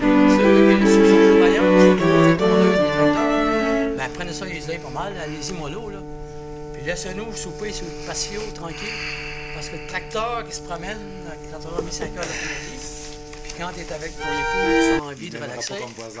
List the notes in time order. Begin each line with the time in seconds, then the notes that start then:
0.00 G3 B3 D4 B4
0.42 E4 G4
0.80 C#4 E4 A4
1.57 F#3 D4 F#4 B4
1.98 E3 E4 G4 C#5
2.36 F#3 A3 A4 D5
2.76 D3 D4
3.16 A3 E5
3.58 C#4
3.94 D3 D4 F#5
14.19 A#4 G5
14.62 E4